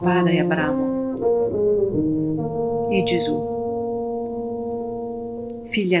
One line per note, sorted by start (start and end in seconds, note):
0.01 0.58 F3
0.58 1.17 C4
1.20 1.50 A#3
1.52 1.77 G#3
1.77 1.91 G3
1.93 2.37 D#3
2.37 5.79 A#3